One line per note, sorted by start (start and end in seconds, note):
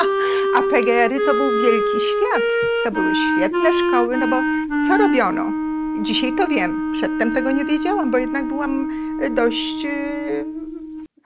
0.00 1.14 G4
1.14 2.30 G#4
2.30 2.89 A#4
2.92 3.50 D#4
3.50 4.08 F4
4.09 4.67 D#4
4.67 5.21 D4
5.21 11.04 D#4